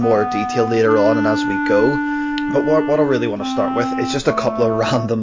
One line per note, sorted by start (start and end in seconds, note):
0.00 0.84 B3
0.84 3.36 D4
3.36 4.21 C4
4.24 5.08 A3